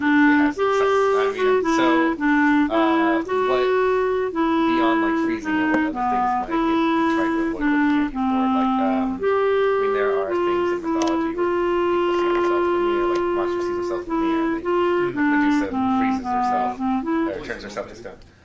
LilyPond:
\new Staff \with { instrumentName = "clarinet" } { \time 4/4 \tempo 4 = 111 d'4 g'4. fis'8 e'4 | d'4 e'4 fis'2 | e'2 dis'4 b4 | e'2 d'4 c'4~ |
c'4 g'2 f'4 | e'4 f'2.~ | f'2 e'4 f'4 | d'4 c'4 b4 c'8 e'8 | }